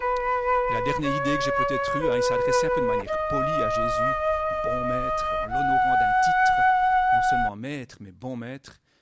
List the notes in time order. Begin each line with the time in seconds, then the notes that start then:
0.00 B4
1.02 C#5
2.00 B4
3.06 D#5
5.48 F#5